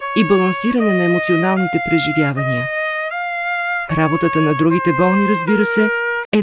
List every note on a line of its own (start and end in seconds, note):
0.00 0.78 C#5
0.78 1.55 D#5
1.55 2.33 F5
2.36 3.10 D#5
3.10 3.88 F5
3.88 4.66 C#5
4.70 5.47 C5
5.47 6.24 A#4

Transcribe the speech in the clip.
и балансиране на емоционалните преживявания. Работата на другите болни, разбира се, е